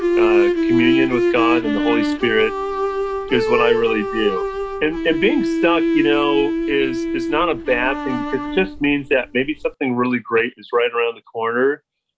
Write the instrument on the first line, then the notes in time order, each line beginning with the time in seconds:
viola
0.00 F4
0.55 E4
1.11 F4
1.35 E4
1.63 D4
2.20 G4
3.29 A4
3.85 G4
4.92 E4
7.65 D4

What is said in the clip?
uh, communion with god and the holy spirit is what i really do. And and being stuck you know is is not a bad thing because it just means that maybe something really great is right around the corner